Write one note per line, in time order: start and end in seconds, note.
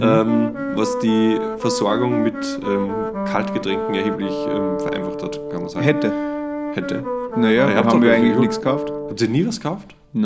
0.00 0.25 E4
0.25 0.51 D4
0.53 0.78 C#4
0.78 1.04 B3
1.05 1.57 A3
1.59 1.84 B3
1.84 2.08 C#4
2.08 2.32 D4
2.32 2.58 C#4
2.62 2.86 B3
2.86 3.12 A3
3.12 3.65 G3
3.66 4.18 A3
4.19 5.73 D3
5.73 6.77 D4
6.78 7.02 C#4
7.02 7.28 B3
7.30 7.54 A3
7.54 8.06 G3
8.10 8.61 A3
8.61 9.13 D3